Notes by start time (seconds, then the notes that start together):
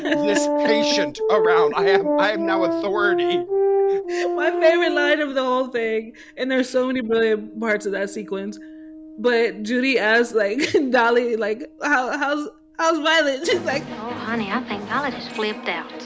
0.00 D4
1.16 A4
1.76 G4
2.02 D4
2.30 E4
2.90 F4
3.47 G4
4.03 F4
5.18 D#4